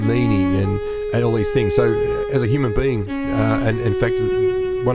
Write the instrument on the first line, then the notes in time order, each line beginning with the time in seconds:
viola
0.00 C#4
0.62 G#4
3.07 C#4
3.70 F#4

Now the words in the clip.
meaning and and all these things. So uh, as a human being, uh, and in fact, one